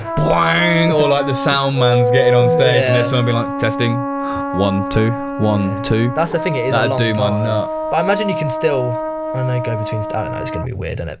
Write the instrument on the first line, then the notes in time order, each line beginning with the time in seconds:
trombone
0.00 E4
0.57 D#4
1.14 C#4
1.72 B3
2.85 C#4
6.34 D#4